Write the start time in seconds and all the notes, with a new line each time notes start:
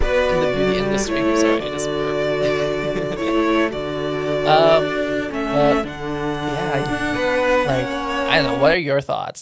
0.00 B3 F#4 B4 D5
0.54 F#3 A4
0.79 G3
1.06 A3 E4 C#5
1.58 D3 F#4 D5
3.16 A3 E4 C#5
3.69 D3 F#4 D5
4.77 D4
5.29 A3 C#4 E5
5.84 D3 D4 F#5
6.89 D4
7.14 B3 B4
7.67 A#3 C#4 C#5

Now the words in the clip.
in the beauty industry. Sorry, I just burped. um, but yeah, I, like I don't know. What are your thoughts?